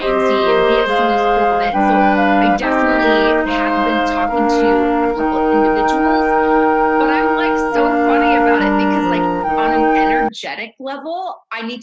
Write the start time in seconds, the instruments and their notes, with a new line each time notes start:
0.00 bassoon C4, clarinet G4, oboe C5, flute D#5
0.44 bassoon A#3
0.84 bassoon G#3, clarinet G#4, flute F5
1.72 bassoon G3, clarinet D4, oboe B4, flute G5
2.16 flute F5
2.58 bassoon C4, clarinet D#4, oboe G4, flute D#5
3.01 bassoon A#3
3.44 bassoon G#3, oboe C5, flute F5
4.28 bassoon A#3, clarinet D4, oboe A#4
5.14 bassoon D#3, clarinet D#4, flute G5
7.71 bassoon A#3, clarinet D4, flute F5
8.58 bassoon G3, flute A#5
9.01 bassoon F3
9.43 bassoon D#3, clarinet D#4, flute G5